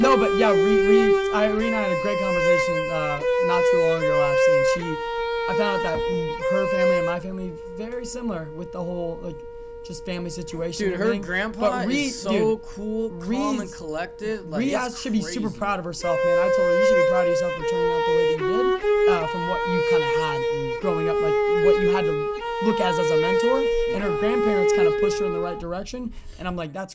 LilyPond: \new Staff \with { instrumentName = "violin" } { \time 4/4 \tempo 4 = 75 g'2 c''2 | b'4 c''4 ais'2 | c''4 ais'2.~ | ais'1~ |
ais'1 | c''2 ais'4 fis'8 gis'8 | ais'2 gis'2 | ais'2 gis'2 | }